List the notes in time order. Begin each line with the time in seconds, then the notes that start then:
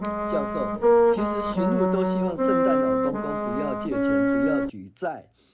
0.00 G#3
0.81 A#3
1.15 G#3
1.55 F#3
2.36 C4
3.12 G#3
3.89 C#4